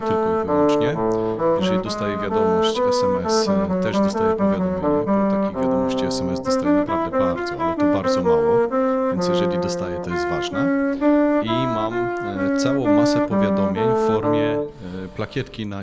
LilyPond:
\new Staff \with { instrumentName = "bassoon" } { \time 4/4 \tempo 4 = 131 a4 d4 a,4 e8 fis8 | gis4 a4 b4 a8 g8 | fis8 g8 a8 g8 fis8 d8 g4 | c2 c'8 d'8 e'8 c'8 |
f'8 e'8 d'8 c'8 ais4 c'4 | f2 f'4 cis'4 | d'4 e'4 f'4 cis'4 | d'4 g4 a4 d4 | }